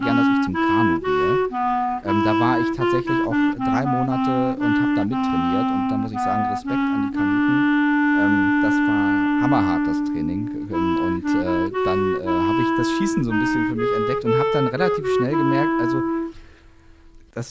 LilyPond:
\new Staff \with { instrumentName = "clarinet" } { \time 4/4 \tempo 4 = 118 cis'4 e'4 fis'4 b4 | e'4. f'8 e'8 d'8 c'8 b8 | c'4 d'4 c'2 | b4 cis'4 d'2~ |
d'1~ | d'4 e'4 d'8 e'8 fis'4 | e'2 dis'4 gis'4 | a'4 gis'8 fis'8 e'2 | }